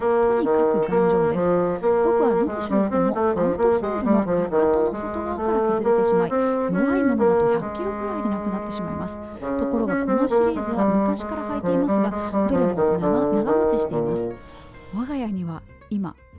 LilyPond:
\new Staff \with { instrumentName = "bassoon" } { \time 4/4 \tempo 4 = 134 ais4 dis4 ais4 f4 | ais4. gis8 g8 c'8 a8 f8 | ais8 gis8 g8 f8 dis4 gis4 | a4 ais4 c'4 cis'4 |
ais4 gis2.~ | gis4 cis4 cis'8 c'8 ais8 gis8 | g4 gis4 f8 g8 gis8 g8 | f8 dis8 d4 dis4 ais,4 | }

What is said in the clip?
とにかく頑丈です。僕はどのシューズでもアウトソールのかかとの外側から削れてしまい 弱いものだと100キロぐらいでなくなってしまいます。ところがこのシリーズは昔から履いていますがどれも長持ちしています。我が家には今